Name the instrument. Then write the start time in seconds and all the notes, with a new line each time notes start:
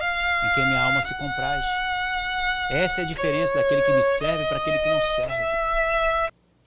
violin
0.00 F5
1.04 F#5
3.17 C#5
4.21 D#5
5.29 E5